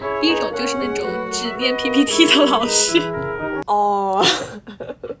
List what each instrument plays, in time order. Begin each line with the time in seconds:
0.00 tuba C#4, trombone E4, horn G#4, trumpet C#5
0.28 tuba B3, trombone D#4
0.50 tuba A#3, trombone C#4, horn C#5, trumpet F#5
0.80 tuba G#3
1.01 tuba F#3, trombone F#4, horn B4
1.29 horn A#4
1.44 trumpet E5
1.55 tuba B3, horn B4, trumpet D#5
1.82 tuba A#3
2.05 tuba G#3, trombone E4, horn A#4, trumpet C#5
2.30 tuba G3
2.59 tuba G#3, trombone D#4, trumpet B4
2.87 tuba E3, trombone E4, horn G#4
3.12 tuba C#3, trumpet A#4
3.38 tuba D#3, trombone D#4, horn G4
3.54 trombone C#4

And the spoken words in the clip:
第一种就是那种只念 PPT 的老师。哦，